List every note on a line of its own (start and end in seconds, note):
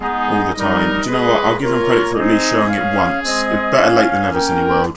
0.00 0.54 G#3
0.00 0.54 B3
0.00 0.55 D#4
0.00 0.53 G#4
0.53 1.06 G3
0.53 1.07 D#4
0.53 1.06 A#4
0.53 1.61 D#5
1.06 1.60 G#3
1.06 1.61 G#4
1.06 1.60 B4
1.61 2.15 A#3
1.61 2.16 F4
1.61 2.15 A#4
1.61 2.14 C#5
2.14 2.71 C4
2.14 2.70 D#4
2.14 4.33 G#4
2.14 2.68 D#5
2.68 3.23 C#4
2.68 3.26 C#4
2.68 3.22 F5
3.23 3.77 G#3
3.23 3.77 C4
3.23 3.78 D#5
3.77 4.85 C#4
3.77 4.32 C#4
3.77 4.32 F5
4.32 4.86 A#3
4.32 4.86 A#4
4.32 4.86 G5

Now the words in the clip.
all the time, do you know what? I'll give him credit for at least showing it once. Better late than never, Cineworld.